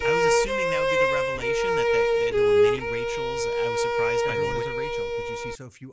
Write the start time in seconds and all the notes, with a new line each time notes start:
0.00 A#4
0.46 C5
1.40 A#4
2.31 G#4
2.79 A#4